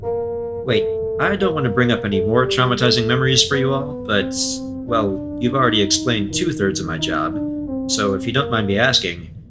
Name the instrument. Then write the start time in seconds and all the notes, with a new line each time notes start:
tuba
0.02 A#3
0.67 A3
1.38 A#3
2.10 A3
2.43 G3
2.79 A3
3.50 B3
4.17 C4
4.87 D4
5.57 D#4
6.30 D#3
6.97 D#4
7.32 D4
7.66 C4
8.35 A#3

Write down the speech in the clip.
Wait, I don't want to bring up any more traumatizing memories for you all, but, well, you've already explained two thirds of my job. So if you don't mind me asking,